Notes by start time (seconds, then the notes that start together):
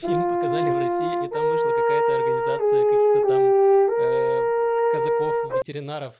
0.02 F4
1.31 A#4
2.59 G#4
3.23 G4
3.88 A#4
5.50 C5